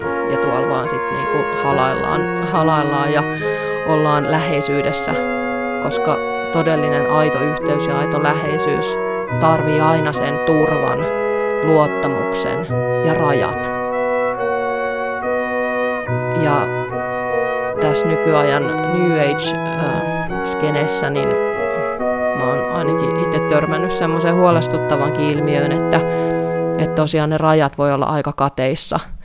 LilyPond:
<<
  \new Staff \with { instrumentName = "trumpet" } { \time 4/4 \tempo 4 = 71 ais'4 cis''2 dis''4~ | dis''4 f''2 fis''4 | dis''4 cis''2 b'4 | dis''4 e''2 dis''4~ |
dis''8 e''8 fis''4 dis''4 b'4 | dis''4 e''4 fis''4 gis''4 | fis''4 e''4 dis''4 cis''4~ | cis''4 b'4 gis'2 | }
  \new Staff \with { instrumentName = "horn" } { \time 4/4 f'4 ais'2. | c''4 cis''2. | b'2 ais'4 fis'4 | b'2 ais'4 fis'4 |
b'4 cis''4 b'4 fis'4 | b'1 | ais'4 b'8 cis''8 dis''8 b'4. | ais'4 fis'4 e'2 | }
  \new Staff \with { instrumentName = "trombone" } { \time 4/4 cis'4 f'4 fis'2 | gis'2. fis'4~ | fis'4 gis'4 fis'8 e'8 dis'4 | fis'4 gis'4 cis'4 b4 |
fis'2. dis'4 | fis'4 gis'4 fis'4 e'8 dis'8 | cis'4 gis'4 fis'4 gis'4 | fis'8 e'8 dis'4 b2 | }
  \new Staff \with { instrumentName = "tuba" } { \time 4/4 ais4. gis8 fis8 f8 dis4 | gis4 cis'4 b4 ais4 | b4 e4 fis4 b,4 | b8 ais8 gis4 fis4 b,4 |
b4 ais4 b4 b,4 | b8 ais8 gis4 dis4 e4 | fis4 gis8 ais8 b4 e4 | fis4 b,4 e2 | }
>>